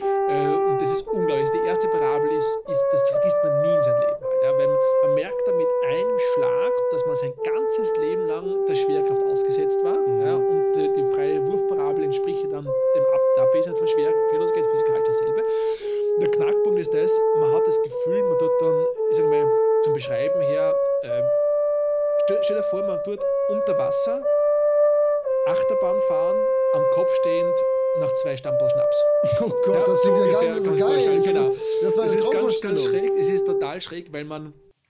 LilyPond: \new Staff \with { instrumentName = "horn" } { \time 4/4 \tempo 4 = 57 g'4 a'4. cis''8 d''4 | c''4 b'2 a'4 | g'1 | c''4 a'2 gis'4 |
a'4 b'4 a'4 cis''4 | d''2 cis''4 d''4 | c''2. d''4 | b'4 g'4 a'4 g'4 | }